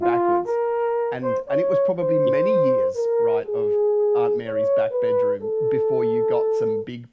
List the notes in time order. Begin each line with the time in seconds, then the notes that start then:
0.00 F4
0.45 A#4
1.22 C5
1.47 C#5
1.99 C5
2.94 A#4
3.44 G#4
4.45 C#5
4.90 B4
5.40 A4